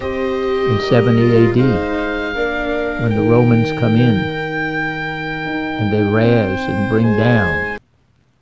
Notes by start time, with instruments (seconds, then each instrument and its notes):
0.00 tuba C4, viola G4 C5, oboe D#5
0.78 tuba G3, viola A#4
1.19 viola F4
1.55 tuba G#3, viola D#4 C5, oboe F5
2.33 tuba A#3, viola D4 A#4
3.09 tuba D#3, viola D#4, oboe G5
5.45 tuba D#4
6.21 tuba C4, viola C5
7.03 tuba G#3, oboe G#5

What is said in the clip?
in 70 AD when the Romans come in and they razz and bring down